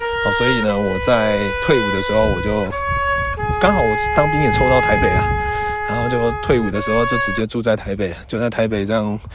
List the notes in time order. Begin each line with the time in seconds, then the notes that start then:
0.00 A#4
0.67 B4
2.70 C#5
3.37 G#4
6.73 C#5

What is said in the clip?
好，所以呢，我在退伍的时候，我就刚好我当兵也抽到台北了，然后就退伍的时候就直接住在台北，就在台北这样